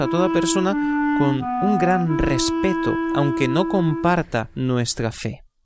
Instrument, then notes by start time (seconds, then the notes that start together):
clarinet
0.00 E4
0.68 D4
1.37 B3
2.05 E4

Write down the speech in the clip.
a toda persona con un gran respeto, aunque no comparta nuestra fe.